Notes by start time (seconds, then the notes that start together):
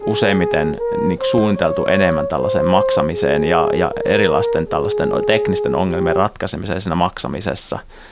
0.00 G#4
0.77 A#4
1.19 C5
1.54 C#5
2.33 C5
3.11 G#4
3.90 A#4
4.65 G#4
5.86 G4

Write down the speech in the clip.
useimmiten niin suunniteltu enemmän tällaiseen maksamiseen ja, ja erilaisten tällaisten teknisten ongelmien ratkaisemiseen siinä maksamisessa